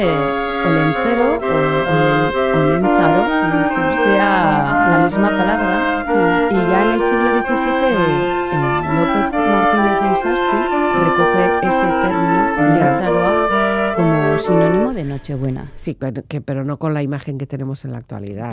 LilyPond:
<<
  \new Staff \with { instrumentName = "flute" } { \time 4/4 \tempo 4 = 129 f''2. e''4 | f''4 e''4 f''4 g''4~ | g''4 gis''8 g''8 f''4 dis''8 f''8~ | f''2. g''4~ |
g''4 a''2~ a''8 g''8 | f''4 g''4 a''2 | g''2 a''4 f''4 | d''4 e''2 d''4 | }
  \new Staff \with { instrumentName = "oboe" } { \time 4/4 cis''2. c''4~ | c''2 ais'2 | c''2 f'4 ais'4 | c''4 ais'4 c''4 d''4 |
c''2~ c''8 d''8 e''4 | d''4. c''4. d''4~ | d''4 c''8 ais'8 a'2 | d''2 cis''4 a'4 | }
  \new Staff \with { instrumentName = "clarinet" } { \time 4/4 gis'2. g'4 | gis'4 g'4 f'4 dis'4~ | dis'2 d'4 dis'4~ | dis'4 d'4 f'2 |
e'4 f'2 e'4 | a'4 g'4 f'2~ | f'4 e'2 d'8 e'8 | f'4 ais'4 a'8 g'8 fis'4 | }
  \new Staff \with { instrumentName = "bassoon" } { \time 4/4 cis4 cis'4 c'8 ais8 c'4 | f4 c'4 d'4 dis'8 d'8 | c'8 ais8 gis8 g8 gis8 f8 g4 | gis4 ais4 a4 ais4 |
c'4 f4 f'4 cis'4 | d'4 e'4 f'8 e'8 d'8 c'8 | ais4 c'4 cis'4 d'8 c'8 | ais8 a8 g4 a4 d4 | }
>>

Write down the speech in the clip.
Olencero o Onen, Onenzaro sea la misma palabra Mm. y ya en el siglo XVII eh, López Martínez de Isasti recoge ese término Onenzaroa como sinónimo de Nochebuena. Sí, pero, que, pero no con la imagen que tenemos en la actualidad.